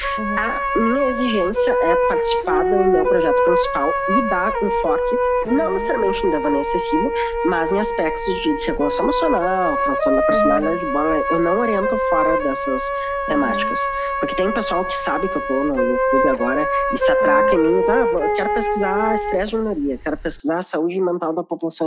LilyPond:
\new Staff \with { instrumentName = "flute" } { \time 4/4 \tempo 4 = 99 cis''2~ cis''8 b'4 ais'8 | fis'4 b'4 cis''4. ais'8 | b'4 ais'2.~ | ais'2~ ais'8 b'4 cis''8~ |
cis''8 dis''4 cis''2 c''8~ | c''8 cis''2.~ cis''8~ | cis''2 c''4 cis''4 | c''4 ais'4 gis'2 | }